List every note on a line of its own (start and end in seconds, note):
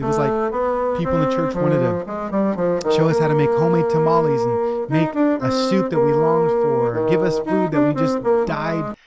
0.01 0.51 A3
0.51 1.02 B3
1.03 1.53 C4
1.53 2.04 F3
2.06 2.31 G#3
2.31 2.56 G3
2.56 2.81 F3
2.83 3.08 D#3
3.08 4.88 A#3
4.89 5.14 D#4
5.14 5.39 D4
5.39 5.90 C4
5.92 6.92 A#3
6.92 7.43 D#3
7.45 7.70 D#4
7.72 7.94 D4
7.94 8.20 C4
8.23 8.46 A#3
8.46 8.94 G#3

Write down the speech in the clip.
It was like people in the church wanted to show us how to make homemade tamales and make a soup that we longed for, or give us food that we just died